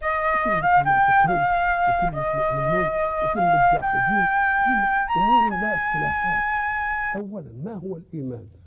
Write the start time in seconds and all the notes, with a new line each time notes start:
0.01 D#5
0.62 F5
0.85 G5
1.27 F5
2.12 D#5
3.35 F5
3.81 G5
5.07 A#5
5.49 G#5